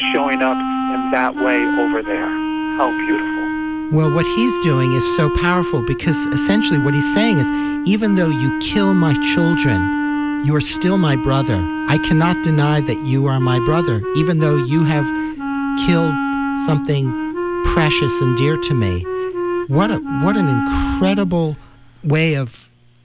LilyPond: \new Staff \with { instrumentName = "clarinet" } { \time 4/4 \tempo 4 = 90 c'2 d'4 dis'4~ | dis'2 f'2~ | f'4 d'2. | dis'4 d'2. |
dis'1 | f'4 fis'8 f'8 dis'4 cis'4~ | cis'4. dis'8 f'2~ | f'8 fis'8 f'8 dis'8 cis'2 | }